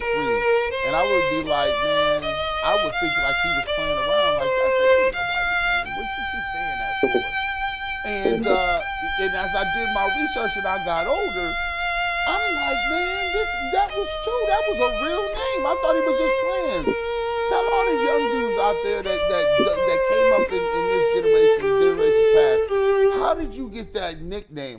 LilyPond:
\new Staff \with { instrumentName = "violin" } { \time 4/4 \tempo 4 = 82 ais'4 c''4 d''4 dis''4 | f''4 d''4 c''4 f''4 | g''2.~ g''8 f''8 | g''2. f''4~ |
f''2. dis''4~ | dis''4 c''2 ais'4~ | ais'2 d''4 c''4 | ais'4 a'8 g'8 a'4 g'4 | }